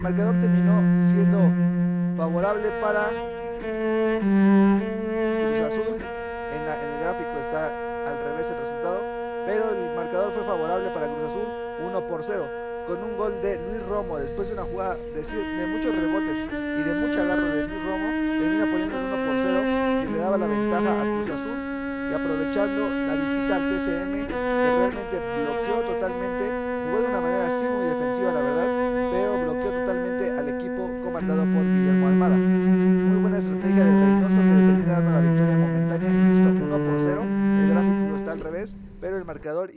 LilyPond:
\new Staff \with { instrumentName = "cello" } { \time 4/4 \tempo 4 = 50 f2 ais4 a8 g8 | a4 ais2.~ | ais1~ | ais8. dis'4 d'4 dis'4 c'16~ |
c'8. gis4 cis'2~ cis'16~ | cis'16 b8 ais4 b2~ b16~ | b2 fis2 | g8 fis8 e4 fis8 d8 g4 | }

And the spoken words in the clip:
marcador terminó siendo favorable para Cruz Azul. En, en el gráfico está al revés el resultado, pero el marcador fue favorable para Cruz Azul 1 por 0 con un gol de Luis Romo después de una jugada de, muchos rebotes y de mucha garra de Luis Romo, termina poniendo el 1 por 0 que le daba la ventaja a Cruz Azul y aprovechando la visita al TCM que realmente bloqueó totalmente, jugó de una manera así muy defensiva la verdad, pero bloqueó totalmente al equipo comandado por Guillermo Almada. Muy buena estrategia de Reynoso que le termina dando la victoria momentánea, insisto, 1 por 0. El gráfico está al revés, pero el marcador